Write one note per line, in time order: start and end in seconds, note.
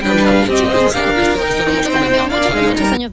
0.00 0.46 G3
0.00 0.48 D4
0.00 0.46 B4
0.00 0.23 G5
0.25 0.47 F5
0.46 0.92 C4
0.46 0.71 C4
0.46 0.69 G4
0.46 0.91 D#5
0.69 0.94 G#4
0.69 0.92 C5
0.91 1.38 D4
0.91 1.15 G4
0.91 1.85 A#4
0.91 1.36 F5
1.15 1.36 F4
1.36 2.27 D#4
1.36 1.83 D#4
1.36 2.29 G5
1.85 2.31 C4
1.85 2.29 C5
2.29 2.52 A#3
2.29 2.51 D4
2.29 2.51 D5
2.29 2.74 F5
2.51 2.75 G#3
2.51 2.97 D#4
2.51 2.74 G#4
2.76 2.97 G3
2.76 2.97 A#4
2.76 2.97 A#5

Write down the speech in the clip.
ha cambiado mucho, es verdad, porque esto, esto lo la hemos cosa ha cambiado mucho hace Claro. muchos años